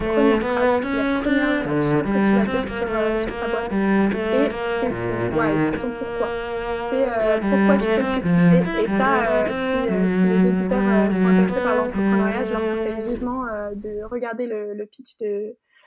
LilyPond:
\new Staff \with { instrumentName = "cello" } { \time 4/4 \tempo 4 = 146 a4 b4 cis'4 d'4 | d4 g4 c'8 ais8 a4 | ais4 g4 a4 ais4 | ais,4 dis4 ais2~ |
ais4. a8 g4 a8 c'8 | f4 e'8 g8 a8 b8 c'4 | fis2 g4 fis4 | b4 g4 a2 | }